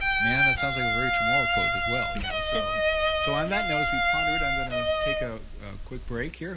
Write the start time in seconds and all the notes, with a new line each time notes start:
0.00 G5
0.56 F5
2.23 F#5
2.30 D#5
3.51 F5
4.70 D#5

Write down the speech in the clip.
Man, that sounds like a very Chamorro quote as well. You know, so so on that note, as we ponder it, I'm going to take a, a quick break here.